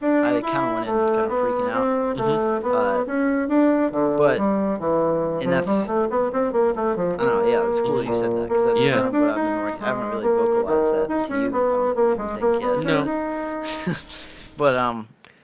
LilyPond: \new Staff \with { instrumentName = "bassoon" } { \time 4/4 \tempo 4 = 138 d'4 e'4 a4 b4 | c'4 a4 b4 cis'4 | d'4 d4 g4 e4~ | e8 f8 g8 a8 b8 c'8 ais8 a8 |
f8 ais2 ais,4 ais8~ | ais8 c'8 d'8 dis'4 gis4 ais8~ | ais8 dis4 dis'8 cis'8 b4 ais8 | gis8 ais8 b8 cis'8 dis'2 | }